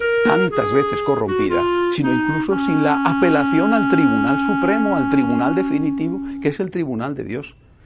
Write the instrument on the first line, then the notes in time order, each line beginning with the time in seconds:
clarinet
0.00 A#4
0.50 G#4
1.25 F#4
1.48 F4
2.00 D#4
2.46 C#4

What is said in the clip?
tantas veces corrompida, sino incluso sin la apelación al Tribunal Supremo, al Tribunal Definitivo, que es el Tribunal de Dios.